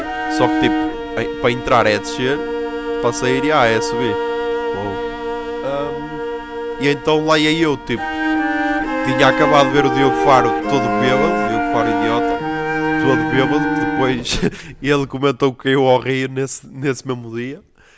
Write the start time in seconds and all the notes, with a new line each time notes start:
0.00 D#4 A#4 F#5
0.90 A#3 D4 F5
7.96 D#4 G5
8.38 D4
8.84 C4 C5 G#5
9.73 A#3 G4 G5
10.61 G#3 C5 F5
11.49 A#3 D4 A#4
12.40 D#3 D#4 G5
13.28 D4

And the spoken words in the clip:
Só que tipo, para entrar é descer, para sair ah, é subir. Uou. Um, e então lá ia eu, tipo, tinha acabado de ver o Diogo Faro todo bêbado, Diogo Faro idiota, todo bêbado, que depois ele comentou que eu ao rir nesse, nesse mesmo dia,